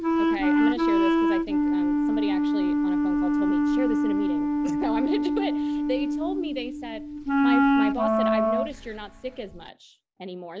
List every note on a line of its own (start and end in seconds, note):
0.00 0.36 E4
0.38 0.74 D4
0.75 1.44 E4
1.44 7.22 D4
7.25 7.95 C#4
7.95 8.67 A3